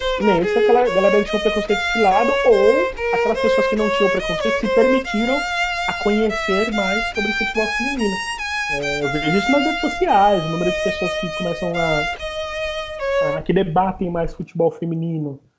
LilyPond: \new Staff \with { instrumentName = "violin" } { \time 4/4 \tempo 4 = 143 c''8 ais'8 gis'4 cis''4 dis''4 | f''4 cis''4 c''4 ais'4 | c''4 cis''4 dis''8 cis''8 c''4 | f''2. e''4 |
f''4 g''4 gis''4 ais''4 | gis''4 g''8 f''2~ f''8 | dis''1 | f''4 dis''2 cis''4 | }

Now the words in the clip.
Nesse, a galera deixou o preconceito de lado, ou aquelas pessoas que não tinham preconceito se permitiram a conhecer mais sobre futebol feminino. É, eu vejo isso nas redes sociais, o número de pessoas que começam a, a que debatem mais futebol feminino,